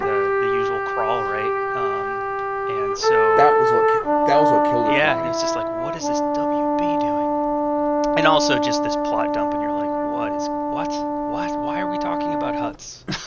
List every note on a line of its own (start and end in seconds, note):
0.00 2.98 G4
3.02 4.02 A4
4.03 5.02 D4
5.02 5.98 E4
5.98 12.73 D4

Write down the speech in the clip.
the the usual crawl, right? Um, and so that was what that was what killed it. Yeah, and it's just like, what is this WB doing? And also just this plot dump, and you're like, what is what? What? Why are we talking about Hutts?